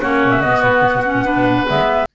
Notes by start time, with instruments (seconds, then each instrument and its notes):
0.00 double bass A#3, clarinet C#4, oboe F#4, flute C#5
0.31 flute E5
0.41 double bass B3, clarinet B3, flute D#5
0.62 flute B4
0.84 flute F#5
1.05 clarinet C#4
1.25 clarinet D4, oboe B4
1.66 double bass G#3, clarinet B3, flute E5